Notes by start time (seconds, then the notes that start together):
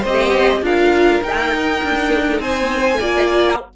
0.00 C4 C5 D#5
0.08 G4
0.61 D4 F4 A#4 F5
1.21 D#4 G5
1.83 D4
2.39 C4 C5 G#5
2.99 A#3 F4 D5